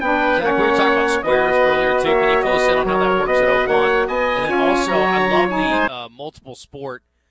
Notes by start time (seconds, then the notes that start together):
0.00 B3 D4 B4 G5
0.40 A#3 C#4 C#5 F#5
1.22 B3 F#4 B4 D#5
2.04 A#3 C#5 E5
2.41 B3 B4 D#5
2.84 F#3 A#4 C#5
3.26 B3 B4 D#5
3.66 A#3 C#5 F#5
4.07 B3 D#5 G#5
4.45 C#4 F4 C#5
4.87 F#3 F#4 A#5
5.29 F4
5.49 D#4 G#5
5.68 G#3 C5